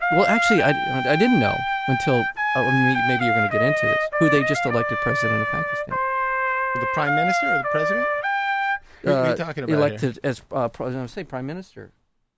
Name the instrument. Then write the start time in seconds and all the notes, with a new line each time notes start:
trumpet
0.00 F5
0.57 G5
2.36 G#5
2.94 G5
3.20 F5
3.50 D#5
4.11 D5
4.40 D#5
4.54 F5
4.70 D5
5.90 C5
7.05 F5
7.64 D5
8.22 G5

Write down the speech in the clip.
Well, actually, I, I didn't know until uh, maybe you're going to get into this. Who they just elected president of Pakistan? The prime minister or the president? Who, are Uh, you talking about? here? elected as uh, pro- I to say prime minister.